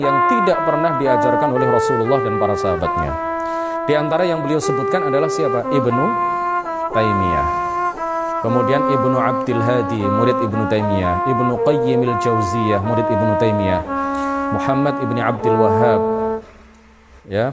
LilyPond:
\new Staff \with { instrumentName = "trombone" } { \time 4/4 \tempo 4 = 117 f'4 e'4 d'4 a'4 | g'4. f'8 e'2~ | e'4 g'2 c'8 f'8~ | f'4 e'8 f'2 e'8~ |
e'8 c'2 cis'4 c'8~ | c'8 cis'8 dis'8 f'4 ais4 f'8~ | f'4 dis'2 cis'4~ | cis'2 a2 | }